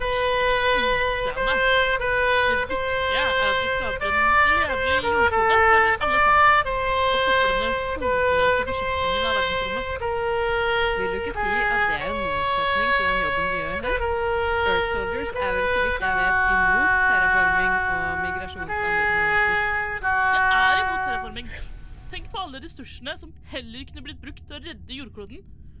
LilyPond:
\new Staff \with { instrumentName = "oboe" } { \time 4/4 \tempo 4 = 90 b'2 c''4 b'4 | c''2 d''4 c''8 ais'8 | a'4 d''4 c''2 | b'4 c''2 ais'4~ |
ais'4 gis'4 cis''2~ | cis''8. b'16 ais'2 b'4 | fis'1 | gis'2 fis'2 | }